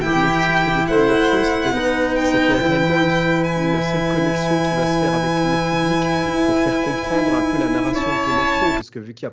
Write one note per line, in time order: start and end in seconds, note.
0.00 0.88 E3
0.00 1.72 E4
0.00 0.89 G4
0.00 0.86 G5
0.87 1.73 A3
0.87 1.73 C5
0.87 2.15 F#5
1.72 2.59 B3
1.72 2.58 D#4
1.72 7.93 B4
2.15 3.43 G5
2.60 6.24 E3
2.60 8.81 E4
3.43 7.93 G#5
6.24 7.10 E4
7.10 7.96 D#4
7.93 8.81 C#4
7.93 8.79 C#5
7.93 8.81 A5